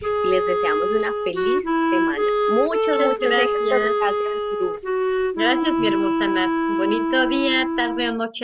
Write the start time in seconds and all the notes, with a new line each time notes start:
0.01 G#4
1.33 F#4
1.63 E4
2.14 G#4
2.69 A4
3.18 G#4
4.82 F#4
5.33 E4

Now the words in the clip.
y les deseamos una feliz semana. Muchos, muchas, gracias. Gracias, Luz. Gracias, mi hermosa Nat. Bonito día, tarde o noche